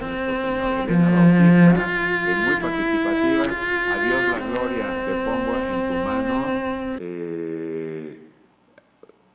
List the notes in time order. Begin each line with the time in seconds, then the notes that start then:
0.00 C4
0.89 F3
1.76 F4
2.61 E4
3.49 F4
4.38 C4